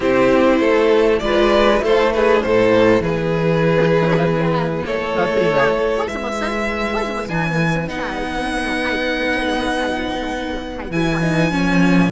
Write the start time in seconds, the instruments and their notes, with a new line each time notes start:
0.00 cello C4, viola E4, violin G4 C5
0.60 cello A3, violin A4
1.19 cello G#3, viola F4, violin B4 D5
1.81 cello A3, viola E4, violin A4 C5
2.12 violin G#4 B4
2.41 cello A2, violin A4 C5
3.00 cello E3, violin G#4 B4
4.85 cello A3, violin A4 C#5
6.05 cello G#3, violin B4 E5
7.28 cello E3, violin G#5
7.87 cello B3, viola D#4, violin F#5
10.90 cello E3, viola E4, violin G#5
11.21 viola D#4
11.51 cello F3, viola C#4